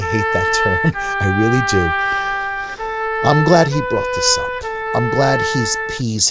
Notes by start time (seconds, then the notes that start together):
0.00 A4
0.92 G4
2.78 A4
3.70 B4
4.62 A4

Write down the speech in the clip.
hate that term. I really do. I'm glad he brought this up. I'm glad he's he's